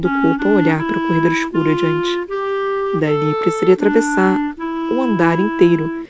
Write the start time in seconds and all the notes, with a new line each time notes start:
0.02 C#4
0.37 D4
0.76 E4
1.51 F4
2.28 G4
3.03 A4
3.77 D4
4.57 E4